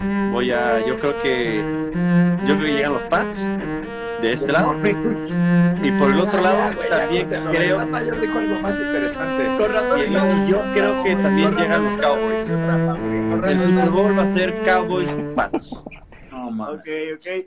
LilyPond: \new Staff \with { instrumentName = "cello" } { \time 4/4 \tempo 4 = 125 g4 a4 ais4 dis4 | f4 g8 a8 ais8 gis8 g8 dis8 | ais4 dis2 f4 | g4 gis4 ais4 dis4~ |
dis4 dis'4 d'4 c'4 | b4 g4 c'4 g4 | gis4 a4 e4 a,4 | fis4 g4 a4 d4 | }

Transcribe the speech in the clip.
Voy a, yo creo que, yo creo que llegan los Pats de este lado. Y por el otro lado, también creo. El mayor dijo algo más interesante. Con razón. Y, yo creo que también llegan los Cowboys. el Super Bowl va a ser Cowboys Pats. No, ok, ok.